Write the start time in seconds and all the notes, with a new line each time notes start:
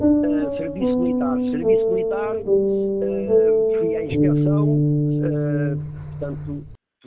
0.00 D4
0.39 C#4
0.80 B3
1.62 A3
2.45 G3
3.27 A3
4.11 D3